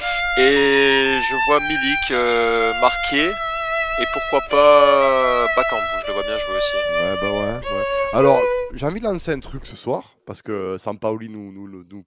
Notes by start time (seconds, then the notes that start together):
0.00 F5
0.55 A#5
1.04 A5
1.56 G5
2.12 F5
3.16 E5
4.49 D5
5.00 E5
6.03 D5
7.63 C#5
8.18 B4